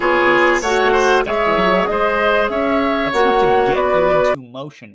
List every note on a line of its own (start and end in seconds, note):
0.00 0.61 B3
0.00 0.62 F4
0.00 0.61 G#4
0.00 0.60 C#5
0.61 1.23 A3
0.61 1.24 F#4
0.61 0.92 C#5
0.61 1.24 F#5
0.92 1.23 C5
1.24 1.56 G#3
1.24 3.12 G#4
1.24 1.88 C#5
1.24 1.85 E5
1.56 1.87 F#3
1.85 2.49 G#3
1.85 2.51 C5
1.85 2.47 D#5
2.49 3.11 C#4
2.49 3.76 C#5
2.49 3.11 E5
3.12 3.74 A#3
3.12 4.35 F#4
3.12 3.74 F#5
3.74 4.35 B3
3.74 4.35 B4
3.74 4.35 D5